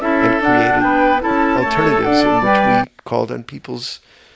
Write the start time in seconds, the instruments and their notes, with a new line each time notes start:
0.00 bassoon C#4, clarinet E4, oboe A4, flute E5
0.40 bassoon D4, clarinet D4, flute F#5
0.80 bassoon B3, oboe B4, flute G5
1.19 bassoon C#4, clarinet E4, oboe A4, flute A5
1.60 bassoon A3, clarinet A4, oboe C#5
2.02 bassoon D4, oboe D5, flute F#5
2.24 flute A5
2.41 bassoon G3, clarinet B4, flute G5